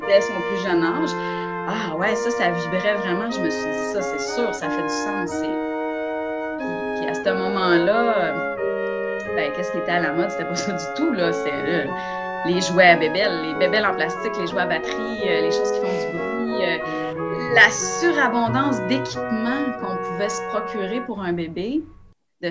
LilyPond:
<<
  \new Staff \with { instrumentName = "trumpet" } { \time 4/4 \tempo 4 = 91 d''4 c''2 d''4~ | d''4 dis''4 f''8 fis''8 gis''4 | fis''2 gis''4 fis''4 | f''4 dis''2 f''4~ |
f''4 fis''4 a''4 gis''4 | fis''4 cis''4 dis''2 | e''4 dis''4 cis''2 | b'4 dis''4 cis''2 | }
  \new Staff \with { instrumentName = "horn" } { \time 4/4 ais'4 a'2 ais'4~ | ais'4 gis'2 ais'4~ | ais'2 gis'4 ais'8 c''8 | cis''2 c''4 cis''4~ |
cis''1~ | cis''8 b'8 ais'8 gis'8 fis'4 gis'4~ | gis'8 fis'4 b'4. ais'4 | fis'4 b'4 ais'2 | }
  \new Staff \with { instrumentName = "trombone" } { \time 4/4 f'1~ | f'4 dis'4 cis'8 dis'8 f'4 | dis'2. cis'8 dis'8 | f'8 cis'8 ais'4 gis'2~ |
gis'4 cis'4 fis'4 e'8 dis'8 | cis'4 fis'8 e'8 dis'8 cis'8 b4~ | b8 cis'8 dis'8 fis'8 gis'4 fis'8 e'8 | dis'4 fis'2. | }
  \new Staff \with { instrumentName = "tuba" } { \time 4/4 ais4 f2 ais4~ | ais4 c'4 cis'4 d'4 | dis'2 c'4 ais4 | gis4 g4 gis4 cis'4~ |
cis'4 a8 gis8 fis4 cis'8 b8 | ais8 gis8 fis4 b8 ais8 gis4~ | gis8 ais8 b8 dis8 e8 cis8 fis4 | b,4 b4 fis2 | }
>>